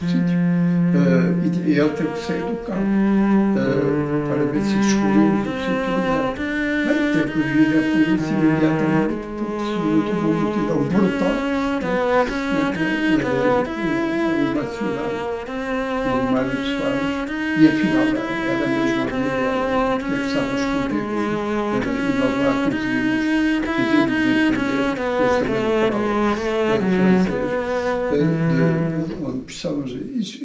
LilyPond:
\new Staff \with { instrumentName = "cello" } { \time 4/4 \tempo 4 = 66 f2 ais4 g4 | d4 g4 c'4 d'4 | dis'4 dis4 gis2 | cis'4 b8 cis'8 dis'8 b8 e'4 |
ais4 c'4 cis'4 dis'4 | e'4 c'4 cis'4 gis4 | cis'4 dis'4 e'8 dis'8 cis'8 b8 | a8 gis8 a8 fis8 b4 e4 | }